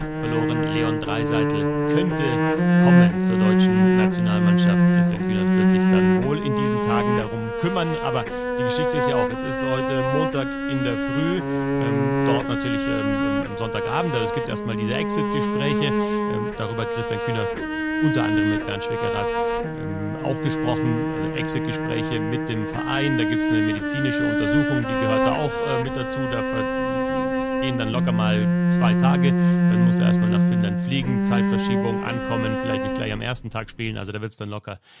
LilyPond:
\new Staff \with { instrumentName = "cello" } { \time 4/4 \tempo 4 = 58 dis4 d4 dis8 f8 fis4 | f4 fis4 gis4 ais4 | b4 c'4 cis'4 cis4 | cis'4 ais4 gis2 |
ais4 dis'4 ais4 dis4~ | dis2 dis'4 d'4 | c'8 ais8 c'2 f4~ | f2 g4 c'4 | }